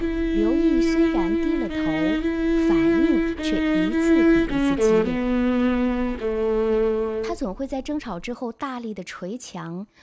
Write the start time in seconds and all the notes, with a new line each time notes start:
0.00 E4
1.69 D#4
2.21 E4
3.38 D#4
3.91 E4
4.49 C#4
4.78 A3
5.04 B3
6.20 A3